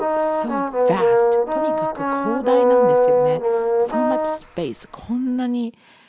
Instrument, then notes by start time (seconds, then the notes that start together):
trombone
0.00 D#4
0.48 C#4
0.71 B3
0.98 A#3
1.46 D#4
1.95 C#4
2.42 B3
3.39 A#3
3.91 D#4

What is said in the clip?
So vast. とにかく広大なんですよね。So much space. こんなに